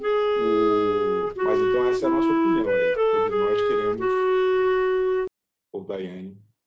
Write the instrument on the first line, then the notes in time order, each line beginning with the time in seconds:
clarinet
0.00 G#4
1.35 F#4
2.00 E4
2.65 B4
2.96 A4
3.29 G#4
3.98 F#4